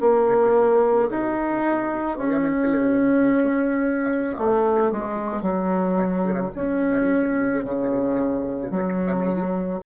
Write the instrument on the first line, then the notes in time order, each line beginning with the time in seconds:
bassoon
0.00 A#3
1.10 D#4
2.17 C#4
4.37 A3
4.91 G#3
5.42 F#3
6.55 C#4
7.64 C#3
8.70 F#3